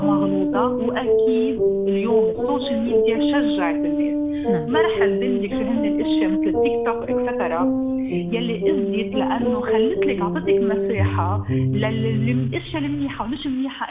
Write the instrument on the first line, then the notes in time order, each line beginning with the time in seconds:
tuba
0.00 D4
0.52 B3
1.04 A3
1.57 G3
2.08 A3
2.37 B3
2.61 C#4
2.89 A3
3.14 D4
4.44 A#3
4.72 A3
4.95 G3
5.50 C4
5.75 D4
6.00 D#4
6.53 A#3
7.07 B3
7.58 C4
8.10 F3
8.60 G3
9.12 C4
9.41 B3
9.66 A3
9.95 G3
10.16 F3
10.45 G3
10.96 G2
11.48 C3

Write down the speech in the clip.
مغلوطة. وأكيد اليوم ال social media شجعت الناس. نعم. ما رح أعد لك شو هن الأشياء مثل التيك توك و etcetera يلي أذيت لأنه خلت لك أعطتك مساحة للاشياء المنيحة ومش منيحه